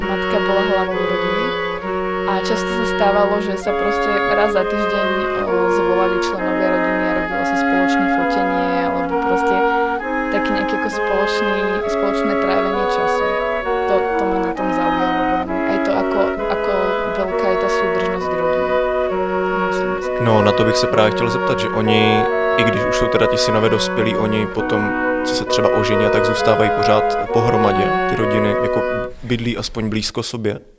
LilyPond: <<
  \new Staff \with { instrumentName = "flute" } { \time 4/4 \tempo 4 = 66 cis''1 | f''4 dis''4 cis''4 dis''4 | f''2 fis''4 gis''4~ | gis''4 e''4 fis''8 dis''16 e''16 fis''4 |
gis''8 fis''8 e''2. | dis''4 cis''4 dis''4 cis''4 | fis''8 e''8 dis''4 cis''4 b'4 | dis''4 f''4 fis''4 dis''4 | }
  \new Staff \with { instrumentName = "oboe" } { \time 4/4 ais'4 b'4 ais'2 | cis''4 c''4 ais'4 gis'4~ | gis'2 ais'4 gis'4 | c''4 cis''2. |
dis''4 gis'8 ais'8 b'4 cis''4 | b'4 ais'4 b'4 ais'4 | cis''4. b'4 ais'8 fis'4 | b'2 cis''4. b'8 | }
  \new Staff \with { instrumentName = "clarinet" } { \time 4/4 fis'4 gis'4 fis'2 | gis'4. fis'8 f'4 dis'4 | cis'2. dis'4 | gis'2. fis'8 e'8 |
dis'4 e'8 fis'8 gis'4 fis'4~ | fis'1~ | fis'2. dis'4 | fis'4 gis'4 fis'2 | }
  \new Staff \with { instrumentName = "bassoon" } { \time 4/4 fis4 f4 fis2 | cis4 gis4 ais4 c'4 | cis'4 b4 ais4 c'4 | gis4 cis'4 b4 ais4 |
c'4 cis'4 gis4 ais4 | b4 fis4 b4 fis4 | ais4 b4 fis4 b,4 | b8 ais8 gis4 ais8 fis8 b4 | }
>>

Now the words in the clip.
Matka bola hlavou rodiny a často sa stávalo, že sa proste raz za týždeň o, zvolali členovia rodiny a robilo sa spoločné fotenie alebo proste taký nejaký ako spoločný, spoločné trávenie času. To, to ma na tom zaujalo veľmi. Aj to, ako, ako veľká je tá súdržnosť rodiny muslimské. No, na to bych se právě chtěl zeptat, že oni, i když už jsou teda ti synové dospělí, oni potom, co se třeba ožení, tak zůstávají pořád pohromadě, ty rodiny, jako bydlí aspoň blízko sobě?